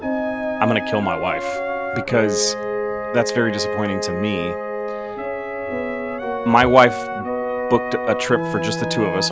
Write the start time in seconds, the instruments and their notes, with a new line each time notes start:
0.00 tuba C4, trombone D#4, horn D#5, trumpet G#5
1.02 tuba C#4, trombone F4, horn C#5, trumpet F5
1.54 trombone F#4
2.06 tuba G#3, trombone G#4, horn C5, trumpet D#5
5.16 tuba C#4, horn C#5, trumpet E5
5.70 tuba B3
6.18 tuba A#3, trombone F#4, trumpet F#5
7.24 tuba B3, horn B4, trumpet D#5
8.28 tuba E3, trombone E4, trumpet G#5
8.78 trombone D#4